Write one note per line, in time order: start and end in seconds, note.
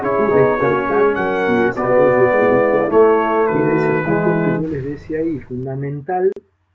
0.00 0.30 C#4
0.00 0.30 E4
0.00 0.57 G#4
0.00 1.14 C#5
0.30 0.60 B3
0.30 0.58 D#4
0.57 0.87 A#3
0.57 1.76 C#4
0.57 0.86 F#4
0.87 1.16 G#3
0.87 1.16 G#4
1.14 1.74 F#3
1.14 1.75 A#4
1.14 1.72 F#5
1.75 2.31 B3
1.75 2.88 B3
1.75 2.32 F#4
1.75 2.91 D5
2.31 2.88 G#3
2.31 3.48 E4
2.88 4.04 A3
2.88 3.49 A3
2.88 3.47 C#5
3.47 4.04 D#3
3.47 4.05 F#4
3.47 4.62 B4
4.04 4.62 E3
4.04 4.63 G#3
4.04 4.63 E4